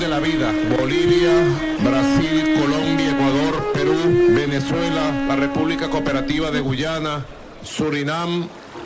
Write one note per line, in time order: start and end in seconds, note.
0.00 0.88 D#4
0.90 1.55 F4
1.55 1.77 D#4
1.80 2.23 C#4
2.23 2.64 D#4
2.64 3.52 C#4
3.56 3.76 G#4
3.76 3.98 F#4
4.00 4.43 F4
4.43 6.51 C#4
6.51 6.62 B3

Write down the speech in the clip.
de la vida. Bolivia, Brasil, Colombia, Ecuador, Perú, Venezuela, la República Cooperativa de Guyana, Surinam